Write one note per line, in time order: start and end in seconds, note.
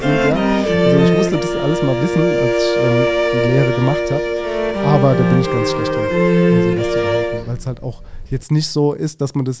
0.00 0.31 A3
0.00 0.66 C4
0.00 0.34 C5
0.00 0.34 F5
0.31 0.64 G3
0.31 0.63 A#4
0.31 0.65 D#5
0.63 1.32 F3
0.63 4.75 F4
0.63 1.29 A4
0.63 0.97 D5
0.97 1.30 D#5
1.31 4.43 A#3
1.31 6.11 A#4
1.31 5.42 D5
4.43 4.74 A3
4.74 5.07 G3
4.74 6.06 G4
5.11 5.44 F3
5.42 6.10 D#3
5.42 6.74 C5
6.08 6.76 F3
6.08 7.40 F4
6.08 6.76 A4
6.76 7.43 A#3
6.76 7.42 A#4
6.76 7.43 D5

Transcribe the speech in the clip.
sind, ja. Also ich musste das alles mal wissen, als ich ähm, die Lehre gemacht habe. Aber da bin ich ganz schlecht drin, mir sowas zu behalten, weil es halt auch jetzt nicht so ist, dass man das